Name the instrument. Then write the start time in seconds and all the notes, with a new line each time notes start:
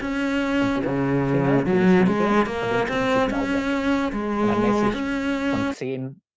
cello
0.00 C#4
0.84 C#3
1.66 F#3
2.06 G#3
2.46 A#3
2.88 C4
3.30 C#4
4.12 G#3
4.93 C#4